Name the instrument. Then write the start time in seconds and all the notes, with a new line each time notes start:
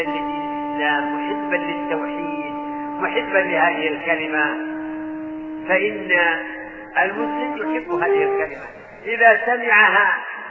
saxophone
0.00 D4
4.02 D#4
7.13 D4
7.60 D#4
7.84 F4
8.03 G4